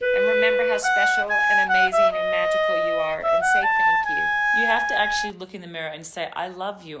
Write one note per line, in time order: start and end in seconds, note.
0.01 0.82 B4
0.82 1.25 F#5
1.28 1.68 G#5
1.68 1.89 F#5
1.91 2.11 E5
2.11 3.17 D#5
3.22 3.40 E5
3.40 3.62 F#5
3.62 4.04 A5
4.04 5.30 G#5